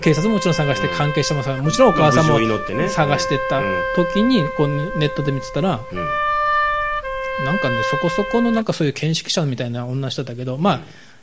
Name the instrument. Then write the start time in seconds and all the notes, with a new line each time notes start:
oboe
0.01 C5
1.63 D5
2.71 C5
5.94 D5
7.02 C5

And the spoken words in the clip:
警察ももちろん探して、関係者も探もちろんお母さんまあも探してたうん。時にこうネットで見てたら、うん。なんかね、そこそこのなんかそういう見識者みたいな女の人だけど、まあ、